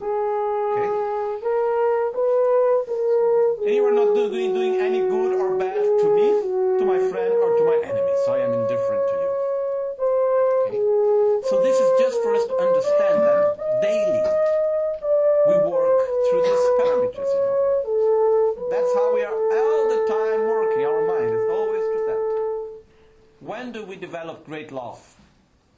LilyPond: \new Staff \with { instrumentName = "horn" } { \time 4/4 \tempo 4 = 84 gis'2 ais'4 b'4 | ais'4 gis'4 fis'2 | gis'4 fis'4 ais'4 cis''4~ | cis''2 c''4 gis'4 |
c''4 ais'8 c''8 d''4 dis''4~ | dis''4 d''4 c''8 b'4. | cis''4 a'4 b'4 a'4~ | a'1 | }